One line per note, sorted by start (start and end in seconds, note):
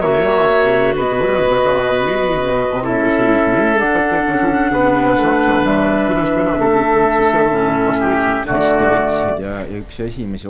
0.00 0.94 A#3
0.00 2.81 F#4
0.00 0.94 C#5
0.00 0.94 E5
0.95 2.83 B3
0.95 2.83 B4
0.95 2.85 D#5
2.81 3.77 C#4
2.81 3.75 E4
2.81 4.71 A4
2.81 3.79 E5
3.77 7.51 D4
3.77 4.24 D4
3.77 5.65 F#5
4.26 4.71 C#4
4.71 5.16 B3
4.71 6.59 B4
5.16 5.62 A3
5.63 6.10 G3
5.63 8.46 E5
6.11 6.58 E3
6.58 7.49 A3
6.58 7.99 A4
7.49 8.42 A2
7.49 8.44 C#4
7.99 8.46 G4
8.43 9.37 D3
8.43 9.41 A3
8.43 9.40 F#4
8.43 9.42 D5